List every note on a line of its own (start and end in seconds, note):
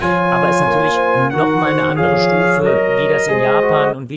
0.00 0.66 F3
0.00 1.32 F4
0.00 0.94 C#5
0.00 1.30 G#5
0.66 1.32 A#3
0.94 1.27 C5
1.30 1.98 D#3
1.30 1.95 F#4
1.30 1.63 A#4
1.30 1.95 F#5
1.63 1.96 C5
1.95 2.61 F3
1.95 2.61 G#4
1.95 3.28 C#5
1.95 2.62 F5
2.61 3.27 F#3
2.61 3.28 A#4
2.61 3.93 D#5
3.28 3.93 G#3
3.28 3.61 G#4
3.28 3.93 C5
3.61 3.93 F#4